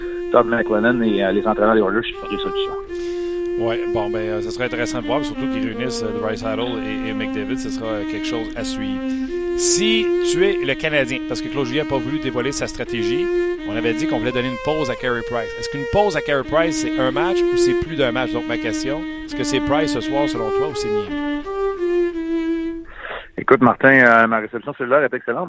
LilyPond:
\new Staff \with { instrumentName = "viola" } { \time 4/4 \tempo 4 = 84 f'2. g'4 | f'2~ f'8 dis'8 d'8 c'8 | ais4 c'2 dis'4 | c'4 f'2 dis'4~ |
dis'2 f'4 dis'4 | c''4 ais'2 dis'4 | f'4 dis'2 d'4 | dis'8 g'8 gis'8 d'8 g'8 f'8 e'4 | }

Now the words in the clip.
Todd McLennan et les entraîneurs des Oilers cherchent des solutions. Oui, bon, ben, ce serait intéressant de voir, surtout qu'ils réunissent Bryce Saddle et, et McDavid, ce sera quelque chose à suivre. Si tu es le Canadien, parce que Claude Julien n'a pas voulu dévoiler sa stratégie, on avait dit qu'on voulait donner une pause à Carey Price. Est-ce qu'une pause à Carey Price, c'est un match ou c'est plus d'un match? Donc, ma question, est-ce que c'est Price ce soir, selon toi, ou c'est Niemi? Écoute, Martin, euh, ma réception cellulaire est excellente.